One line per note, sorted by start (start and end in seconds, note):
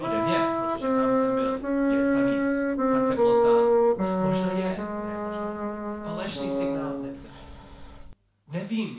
0.00 0.79 E4
0.80 1.59 C4
1.61 2.77 C#4
2.77 3.16 C4
3.16 3.95 A#3
3.97 4.76 F#3
4.76 6.33 G#3
6.33 7.12 C#3